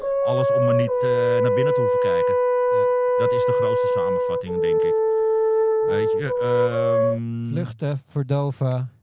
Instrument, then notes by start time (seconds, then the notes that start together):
horn
0.00 C#5
0.87 B4
4.46 A4
6.26 B4
6.70 C#5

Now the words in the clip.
alles om maar niet eh, naar binnen te hoeven kijken. Ja. Dat is de grootste samenvatting, denk ik. Nou. Weet je, ehm, Vluchten, verdoven.